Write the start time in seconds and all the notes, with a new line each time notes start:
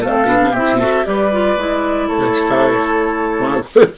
0.00 A3 C4 A4 F5
0.25 B3 D4
0.50 C4 E4 G4 E5
0.78 F#4 A4
1.05 G3 G4 B4 D5
1.31 F4
1.56 G#3 E4
2.08 A3 A4 C#5